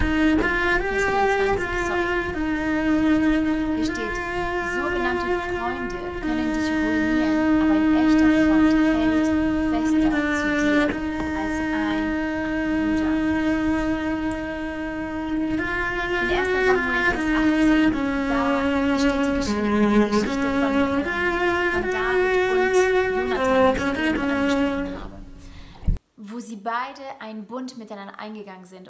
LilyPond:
\new Staff \with { instrumentName = "cello" } { \time 4/4 \tempo 4 = 77 dis'8 f'8 g'4 f'4 dis'4~ | dis'4 f'2. | dis'1~ | dis'4 d'4 dis'2~ |
dis'1 | f'4 fis'8 f'8 dis'4 cis'4~ | cis'4 gis4 cis'4 f'4 | fis'2 c'8 cis'16 dis'16 cis'4 | }